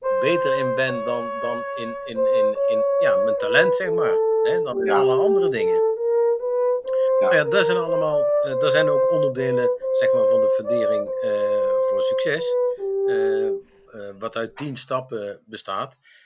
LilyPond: \new Staff \with { instrumentName = "horn" } { \time 4/4 \tempo 4 = 141 c''2 cis''2~ | cis''4 c''4 cis''2 | b'4 a'2 g'4~ | g'4 a'4 ais'4 b'4 |
c''4. ais'4 c''8 d''4 | c''2 b'4 c''4~ | c''4 d''4 c''2~ | c''4 b'4 g'2 | }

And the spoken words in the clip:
beter in ben dan, dan in, in, in, in ja, mijn talent, zeg maar. Hè, dan in alle andere dingen. Ja. Nou ja, dat zijn allemaal, uh, dat zijn ook onderdelen zeg maar, van de fundering uh, voor succes. Uh, wat uit tien stappen bestaat.